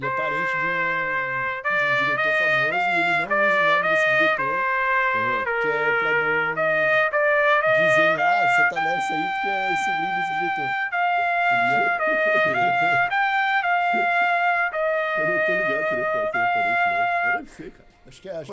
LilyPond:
\new Staff \with { instrumentName = "trumpet" } { \time 4/4 \tempo 4 = 110 c''2. d''4 | dis''4 f''4 d''4 dis''4 | c''2 ais'2 | dis''4 d''4 dis''4 f''4 |
g''1 | f''2 dis''4 f''4 | g''4 f''2 dis''4~ | dis''2 f''2 | }